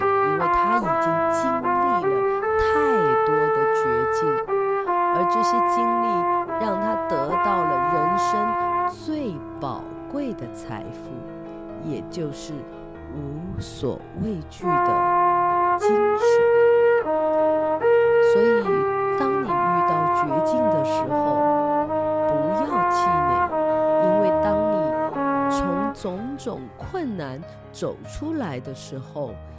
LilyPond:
\new Staff \with { instrumentName = "trombone" } { \time 4/4 \tempo 4 = 74 g'8 f'8 e'4 f'8 g'8 a'4~ | a'4. g'8 f'2 | e'4 f'2 e'4~ | e'1~ |
e'2 f'4. gis'8 | ais'4 dis'4 ais'4 g'4 | f'4 dis'4 d'4 dis'4 | f'4 dis'2 cis'4 | }